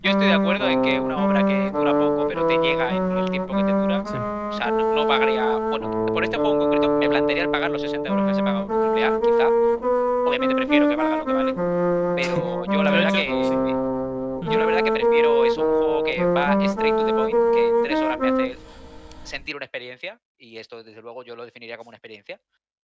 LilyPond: \new Staff \with { instrumentName = "bassoon" } { \time 4/4 \tempo 4 = 104 g4 c4 g4 d4 | e4 fis4 g4 gis4 | a2 a,4 d4~ | d2 g4 a4 |
ais4 b4 c'8 d'8 dis'8 c'8 | f2 g4 c4~ | c4 a4 ais4 dis4 | f8 g8 a4 ais4 dis'8 c'8 | }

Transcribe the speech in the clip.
yo estoy de acuerdo en que una obra que dura poco pero te llega en el tiempo que te dura, Sí. o sea, no, no pagaría. Bueno, por este juego en concreto me plantearía el pagar los 60 euros que se paga por un AAA, quizá. Obviamente prefiero que valga lo que vale. Pero yo la verdad hecho, que. sí. Yo la verdad que prefiero eso, un juego que va straight to the point, que en tres horas me hace sentir una experiencia, y esto desde luego yo lo definiría como una experiencia,